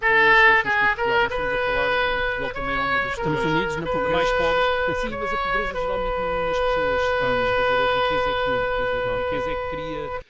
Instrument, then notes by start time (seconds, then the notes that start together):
oboe
0.01 A4
0.64 G#4
0.97 A#4
1.30 B4
2.54 C#5
3.17 A#4
3.84 B4
5.11 C#5
5.73 B4